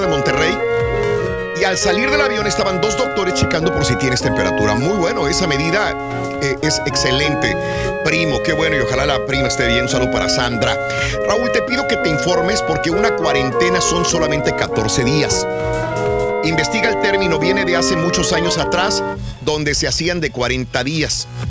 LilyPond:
<<
  \new Staff \with { instrumentName = "trumpet" } { \time 4/4 \tempo 4 = 100 f''2 dis''2 | f''2 fis''4 gis''4 | f''2. fis''8 gis''8~ | gis''4. dis''2 f''8~ |
f''8 fis''4 f''4 dis''4 f''8~ | f''8 fis''4 f''8 dis''8 cis''4 dis''8 | f''8 fis''2 f''4.~ | f''4 dis''4. d''16 c''16 ais'4 | }
  \new Staff \with { instrumentName = "horn" } { \time 4/4 cis''2. c''4 | cis''2. gis'4~ | gis'2.~ gis'8 cis''8~ | cis''4. c''2 cis''8~ |
cis''8 dis''4 cis''4 c''4 cis''8~ | cis''4. b'4 ais'8 gis'8 fis'8 | gis'8 ais'2 b'4 ais'8 | g'2 a'4 g'4 | }
  \new Staff \with { instrumentName = "trombone" } { \time 4/4 gis'4 ais'2 gis'4~ | gis'2 cis'4 dis'4 | cis'2. dis'8 f'8 | fis'8 gis'2.~ gis'8~ |
gis'1~ | gis'8 fis'4 gis'8 fis'8 f'4 dis'8~ | dis'8 cis'4 dis'2 d'8~ | d'4. c'4 d'16 dis'16 d'4 | }
  \new Staff \with { instrumentName = "tuba" } { \time 4/4 cis'8 c'8 ais8 gis8 fis4 gis4 | cis4 cis'8 c'8 ais4 c'4 | cis'2.~ cis'8 cis8 | dis8 f8 fis8 gis2 cis'8~ |
cis'8 c'4 cis'4 gis4 cis'8 | b8 ais4 gis4 ais4 b8~ | b8 ais8 gis8 fis4 gis4 ais8 | b8 g8 c'4 fis4 g4 | }
>>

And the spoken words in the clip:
de Monterrey. Y al salir del avión estaban dos doctores checando por si tienes temperatura. Muy bueno, esa medida eh, es excelente. Primo, qué bueno y ojalá la prima esté bien. Un saludo para Sandra. Raúl, te pido que te informes porque una cuarentena son solamente 14 días. Investiga el término, viene de hace muchos años atrás, donde se hacían de 40 días.